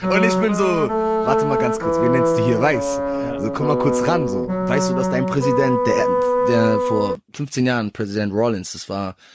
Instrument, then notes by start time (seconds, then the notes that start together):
bassoon
0.02 F#3
0.46 G#3
0.87 A3
1.80 E3
2.69 C#3
3.57 B2
4.47 F#3
5.39 B3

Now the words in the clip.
Und ich bin so, warte mal ganz kurz, wen nennst du hier weiß? Ja. So, komm mal kurz ran, so. Weißt du, dass dein Präsident, der, der vor 15 Jahren, Präsident Rollins, das war